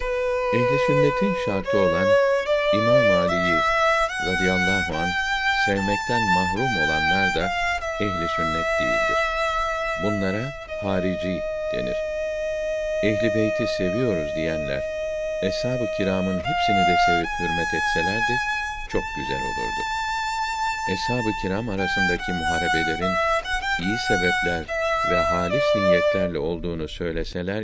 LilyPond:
\new Staff \with { instrumentName = "violin" } { \time 4/4 \tempo 4 = 73 b'2 cis''4 d''4 | e''4 fis''4 g''4 a''4 | g''4 f''8 e''2~ e''8~ | e''4 dis''2.~ |
dis''1 | f''4 gis''2 a''4~ | a''2~ a''8 g''8 fis''4 | e''8 fis''16 g''16 fis''4 e''4 d''4 | }